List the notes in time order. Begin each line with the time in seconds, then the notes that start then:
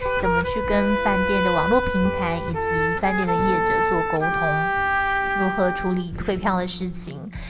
0.00 B4
0.23 A#4
0.43 B4
2.53 A4
3.02 G#4
3.26 A4
4.19 G4